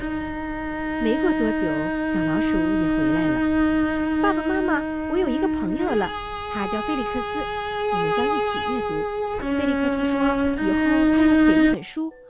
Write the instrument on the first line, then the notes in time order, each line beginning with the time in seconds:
cello
0.00 D#4
5.87 G#4
9.41 C#4
10.57 D#4